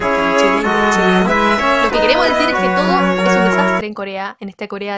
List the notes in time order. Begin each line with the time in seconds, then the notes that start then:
0.00 C#4 E4 G#4 C#5
0.61 G#3 F#4 A4 D#5
0.95 F#3
1.25 G#3 E4 B4 E5
1.58 A#3 C#4 C#5
1.89 B3 D#4 B4 D#5
2.27 E4
2.52 F#3 F#4 C#5
2.85 C#4
3.17 A#4
3.23 F#4
3.51 E4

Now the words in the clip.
no estás en Chile y no eres chileno. Lo que queremos decir es que todo es un desastre en Corea, en esta Corea